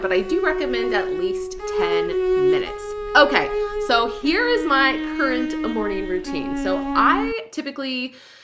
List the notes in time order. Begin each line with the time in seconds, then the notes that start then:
0.00 F#4
1.59 G#4
2.10 F#4
2.65 G#4
4.24 D#4
6.25 C#4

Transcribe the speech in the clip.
But I do recommend at least 10 minutes. Okay, so here is my current morning routine. So I typically